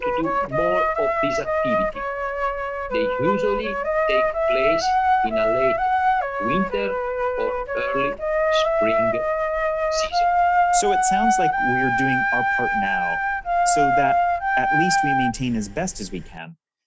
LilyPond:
\new Staff \with { instrumentName = "flute" } { \time 4/4 \tempo 4 = 125 b'8 cis''8 dis''4 e''4 dis''4 | cis''2 b'4. cis''8 | dis''4 e''4 fis''4 e''4 | fis''4 cis''4 b'2 |
cis''4 dis''4 e''4 dis''4~ | dis''4 f''4. fis''4. | g''1 | f''2 g''2 | }